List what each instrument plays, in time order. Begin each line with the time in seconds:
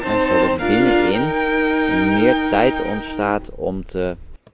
0.00 cello C4, viola D#4, violin C5 A5
0.58 cello D4, viola F4, violin A#4 F5
1.12 cello D#4, viola D#4, violin G5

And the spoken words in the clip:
zodat binnenin er meer tijd ontstaat om te